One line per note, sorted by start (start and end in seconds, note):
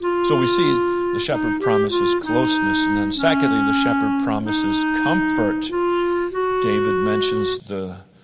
0.00 1.26 F4
1.29 1.59 D#4
1.59 1.89 G4
1.89 2.21 F4
2.22 3.15 D#4
3.15 4.42 C#4
4.43 5.69 D#4
5.69 6.30 F4
6.30 7.57 F#4